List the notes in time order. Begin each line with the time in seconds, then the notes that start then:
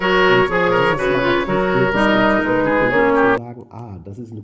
0.00 F#3 F#4 A#4 C#5
0.47 F3 G#4
0.71 A#4
0.96 C#3 F#4 B4
1.20 F4
1.45 F#3 F#4 A#4
1.92 G3 D#4 D#5
2.43 G#3 B4
2.64 G#4
2.90 A#3 C#4 C#5
3.14 G4